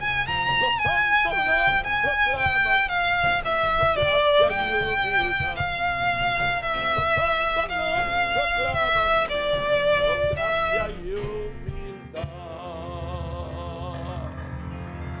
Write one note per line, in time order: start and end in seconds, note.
0.00 0.27 G#5
0.27 0.78 A#5
0.78 1.30 G#5
1.30 1.83 G5
1.83 2.37 G#5
2.37 2.88 G5
2.88 3.41 F5
3.44 3.96 E5
3.96 4.49 D5
4.49 5.55 G5
5.56 6.62 F5
6.62 7.68 E5
7.69 8.73 F5
8.73 9.27 E5
9.29 10.35 D5
10.36 10.89 E5